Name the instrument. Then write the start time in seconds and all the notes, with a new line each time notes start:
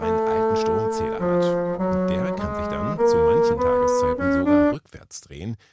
bassoon
0.00 A3
1.19 F3
1.77 F#3
2.37 G#3
2.97 A#3
3.56 B3
4.17 C#4
4.44 D4